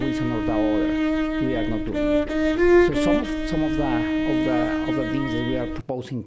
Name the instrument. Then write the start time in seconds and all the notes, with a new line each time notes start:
viola
0.00 D#4
1.92 D4
2.28 D#4
2.57 F4
2.93 D4
3.23 D#4